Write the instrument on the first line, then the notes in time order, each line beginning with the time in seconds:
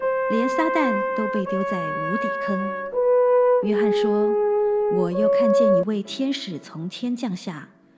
horn
0.00 C5
1.45 C#5
2.92 B4
3.62 G#4
5.11 C#5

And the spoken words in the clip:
连撒旦都被丢在无底坑。约翰说：“我又看见一位天使从天降下，